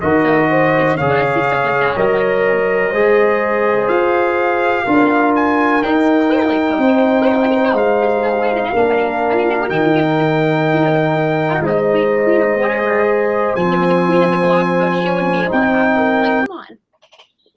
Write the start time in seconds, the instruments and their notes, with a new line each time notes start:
0.00 tuba D#3, trombone F#4, horn A#4, trumpet D#5
0.50 horn C5
0.96 tuba C#3, trombone G#4, horn C#5, trumpet F5
1.96 tuba F#3, trombone A#4, trumpet D#5
2.89 tuba G#3, trombone G#4, horn C5
3.87 tuba F4, trumpet F5
4.84 tuba D4, trombone F4, horn A#4
5.35 trumpet G#5
5.81 tuba D#4, trombone D#4, trumpet G5
6.78 tuba C4, horn C5
7.72 tuba G#3, trumpet F5
8.71 tuba A#3, trombone D4, horn A#4
9.69 tuba D#3, trombone D#4, trumpet G5
11.60 tuba G#3, horn C5, trumpet D#5
12.61 trombone G#4
13.55 tuba F3, trombone C4, trumpet G#5
15.02 trombone C#4
15.47 tuba C4, trombone D#4, trumpet G5
15.96 horn A#4